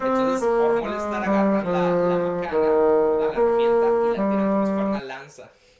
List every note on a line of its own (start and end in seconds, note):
0.00 0.40 C4
0.40 0.82 A#3
0.83 1.24 G#3
1.24 1.63 G3
1.63 2.47 F3
2.50 3.33 D#3
3.34 4.16 A#3
4.16 4.99 G3